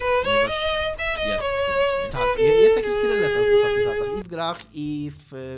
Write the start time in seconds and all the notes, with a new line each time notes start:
0.00 B4
0.24 C#5
0.47 D#5
0.98 E5
1.17 D#5
1.40 C#5
2.14 B4
2.36 A4
2.82 G#4